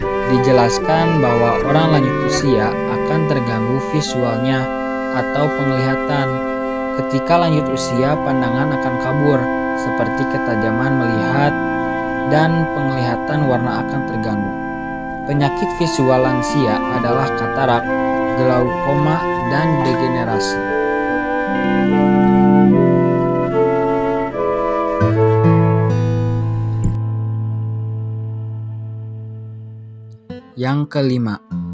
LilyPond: <<
  \new Staff \with { instrumentName = "flute" } { \time 4/4 \tempo 4 = 74 d''1~ | d''4 e''2.~ | e''2 g''2~ | g''1~ |
g''2. a''4~ | a''4 g''2 a''4~ | a''4 g''2 fis''4 | e''2 d''4 cis''4 | }
  \new Staff \with { instrumentName = "saxophone" } { \time 4/4 b'4 a'8 b'8 c''4 b'4~ | b'4 c''2.~ | c''1~ | c''1~ |
c''1 | d''2 c''2~ | c''4 b'2 a'4 | b'4 a'4 b'4 a'4 | }
  \new Staff \with { instrumentName = "cello" } { \time 4/4 g'4 a'4 g'8 fis'8 g'4~ | g'1~ | g'2 e'2~ | e'1~ |
e'2. f'4~ | f'2 e'4 f'4 | e'4 d'2.~ | d'4 cis'4 e'2 | }
  \new Staff \with { instrumentName = "tuba" } { \time 4/4 g4 fis4 d4 g4~ | g4 c'2.~ | c'1~ | c'1~ |
c'2. f'8 e'8 | d'8 c'8 ais4 c'4 f4~ | f4 g8 a8 b8 c'8 d'4 | g4 a4 gis4 a4 | }
>>